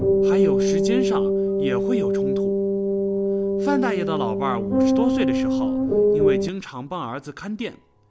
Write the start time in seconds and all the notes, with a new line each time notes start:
0.00 G3
4.70 C4
5.90 G#3
6.18 G3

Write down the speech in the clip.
还有时间上也会有冲突。范大爷的老伴儿五十多岁的时候，因为经常帮儿子看店，